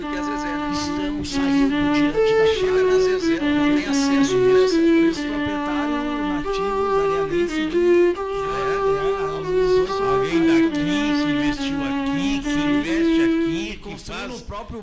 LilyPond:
\new Staff \with { instrumentName = "viola" } { \time 4/4 \tempo 4 = 140 d'2. cis'4 | d'4 a'4 fis'4. e'8 | d'4 cis'4 fis'4 e'4 | d'2. g'4~ |
g'4 f'8 dis'8 f'4 g'4~ | g'2 fis'4 g'4 | e'4 d'2 cis'4~ | cis'4 d'4 e'2 | }